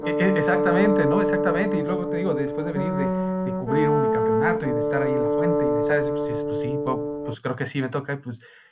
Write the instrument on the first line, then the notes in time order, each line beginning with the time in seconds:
bassoon
0.00 D3
2.73 F#3
3.65 A3
4.61 D3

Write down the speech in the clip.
E, e, exactamente, ¿no? Exactamente. Y luego te digo, después de venir de, de, cubrir un bicampeonato y de estar ahí en la fuente y de, ¿sabes? Pues, pues sí, pues, pues, creo que sí me toca, pues,